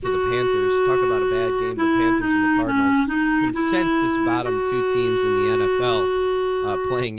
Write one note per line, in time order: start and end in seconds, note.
0.02 1.76 F#4
1.76 2.20 E4
2.20 2.64 D#4
2.64 3.06 C#4
3.06 3.51 D#4
3.53 4.41 E4
4.42 7.07 F#4